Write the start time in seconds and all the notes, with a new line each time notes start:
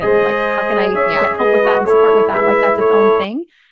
0.00 G#3 G#4 C5 D#5
0.92 C#4 C#5 E5
1.37 G#3 B4 D#5
1.64 F#4
1.84 A3 E4 A4 C#5
2.32 G#3 B4 E5
2.76 A3 A4 C#5